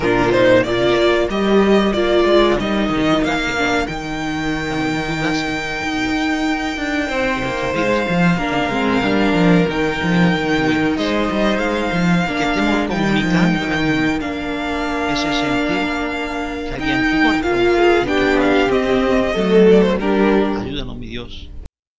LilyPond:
<<
  \new Staff \with { instrumentName = "violin" } { \time 4/4 \tempo 4 = 93 ais'8 c''8 d''4 dis''4 d''4 | dis''4 f''4 g''2~ | g''1 | f''2. g''4~ |
g''4 dis''4 f''2 | g''2 f''2~ | f''2 g''4 f''4 | g''8 f''8 dis''4. d''16 c''16 ais'4 | }
  \new Staff \with { instrumentName = "violin" } { \time 4/4 f'4 ais'2.~ | ais'1~ | ais'2. c''4~ | c''4 ais'2.~ |
ais'4 c''2 ais'4~ | ais'1~ | ais'2.~ ais'8 gis'8 | g'2 a'4 g'4 | }
  \new Staff \with { instrumentName = "viola" } { \time 4/4 d'8 dis'8 f'4 g'4 f'4 | dis'4. d'8 dis'2~ | dis'1~ | dis'4 d'8 c'8 d'4 dis'4~ |
dis'2. d'4 | dis'2 d'2~ | d'2 dis'4 f'4 | d'4 c'4 a4 d'4 | }
  \new Staff \with { instrumentName = "cello" } { \time 4/4 ais,4 ais4 g4 ais8 gis8 | g8 dis8 ais4 dis2~ | dis4 dis'4. d'8 c'8 ais8 | gis8 f8 ais8 gis8 g8 f8 dis8 f8 |
dis4 gis8 g8 gis8 f8 ais8 gis8 | g8 f8 dis4 ais2~ | ais2 dis'4 ais4 | b4 c'4 fis4 g4 | }
>>